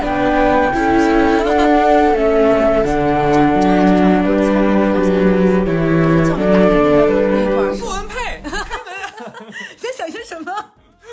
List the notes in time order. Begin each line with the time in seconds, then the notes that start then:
0.00 B3 D4 B4 G5
0.73 C#4 E4 A4
1.42 D4 F#5
2.13 A3 C#4 E5
2.83 D3 D4 F#5
3.54 F#3
4.24 G3 G4 B4
4.95 F#3
5.65 E3 E4 C#5
6.35 F#3 D4 A4 D5
6.73 D3
7.07 G3 B4
7.42 G4